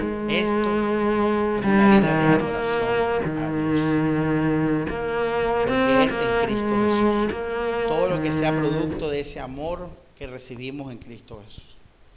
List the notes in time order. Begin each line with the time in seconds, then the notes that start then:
0.00 G#3
1.63 G3
2.02 D#3
2.39 A#3
3.24 D#3
4.89 A#3
5.68 C4
6.10 A#3
6.48 G#3
7.30 A#3
8.09 D#3